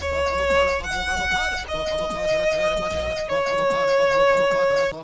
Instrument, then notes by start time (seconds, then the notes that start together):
violin
0.01 C#5
0.83 F#5
1.67 D#5
3.28 C#5